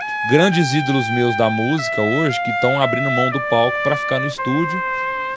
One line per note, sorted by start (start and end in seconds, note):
0.00 0.51 G#5
0.51 1.77 G5
1.77 2.29 E5
2.29 2.80 F5
2.81 3.31 E5
3.31 4.34 D5
4.38 5.36 C5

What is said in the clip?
grandes ídolos meus da música hoje que estão abrindo mão do palco para ficar no estúdio.